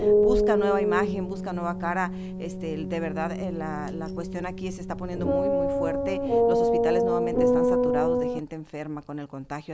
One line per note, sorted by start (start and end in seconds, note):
0.00 1.04 G#3
1.04 5.25 F#3
5.25 6.29 C#4
6.29 7.34 A#3
7.35 8.39 B3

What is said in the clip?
busca nueva imagen, busca nueva cara. Este, de verdad, eh, la, la cuestión aquí se está poniendo muy, muy fuerte. Los hospitales nuevamente están saturados de gente enferma con el contagio.